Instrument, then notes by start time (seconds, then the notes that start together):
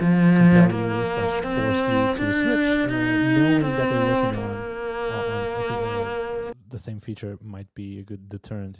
cello
0.00 F3
0.70 A#3
1.43 C4
2.17 D4
2.88 D#4
3.61 C4
4.34 A#3